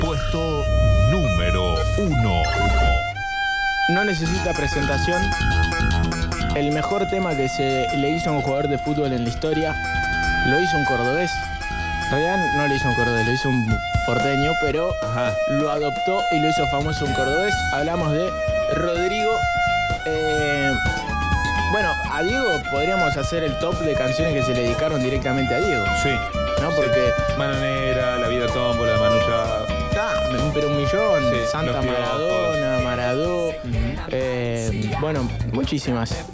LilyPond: \new Staff \with { instrumentName = "violin" } { \time 4/4 \tempo 4 = 57 dis''2 f''4 g''4 | gis''2 f''2~ | f''4 g''2 gis''4~ | gis''4 f''4 dis''4 f''4 |
fis''4 dis''4 f''4 fis''4 | gis''4 fis''8 f''8 dis''2 | f''4 d''4 dis''4 d''4 | dis''4 d''4 dis''2 | }